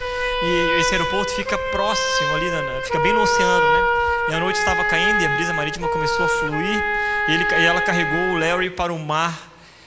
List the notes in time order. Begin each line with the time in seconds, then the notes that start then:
0.00 B4
1.45 C5
2.89 A#4
4.32 G#4
5.81 A#4
6.51 G#4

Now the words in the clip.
E esse aeroporto fica próximo ali, fica bem no oceano, né? E a noite estava caindo e a brisa marítima começou a fluir. E, ele, e ela carregou o Larry para o mar.